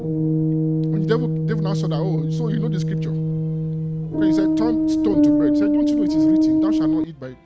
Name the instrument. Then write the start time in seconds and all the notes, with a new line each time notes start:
tuba
0.00 D#3
4.13 D#4
5.12 D4
6.07 D#4